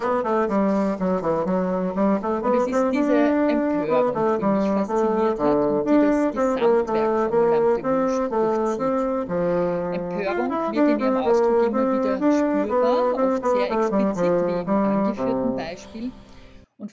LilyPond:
\new Staff \with { instrumentName = "bassoon" } { \time 4/4 \tempo 4 = 123 b8 a8 g4 fis8 e8 fis4 | g8 a8 b8 c'8 d'2 | b8 a8 g4 a4 d4 | d'4 c'8 ais8 a4 ais4 |
c'4 a4 c'4 f4~ | f4 f'8 e'8 d'8 c'8 ais4 | c'4 d'4 b4 c'8 b8 | a8 g8 f4 g4 c4 | }